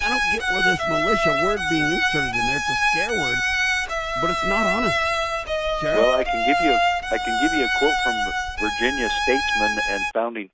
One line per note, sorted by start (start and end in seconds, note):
0.00 0.39 G#5
0.39 0.78 F#5
0.78 1.56 E5
1.56 2.32 F#5
2.32 3.08 G#5
3.08 3.86 F#5
3.89 5.44 E5
5.47 6.24 D#5
6.25 7.02 F5
7.02 8.57 F#5
8.57 10.11 G#5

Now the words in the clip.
I don't get where this militia word being inserted in there. It's a scare word, but it's not honest. Sheriff? Well, I can give you I can give you a quote from Virginia statesman and founding